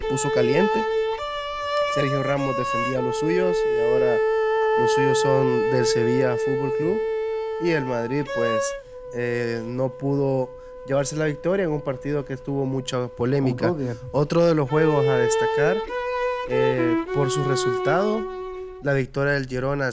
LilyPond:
\new Staff \with { instrumentName = "violin" } { \time 4/4 \tempo 4 = 102 a'2 d''2 | cis''4 a'2.~ | a'1~ | a'2 cis''4 b'4~ |
b'1~ | b'1~ | b'4 a'2 b'4 | a'8 e'8 fis'2. | }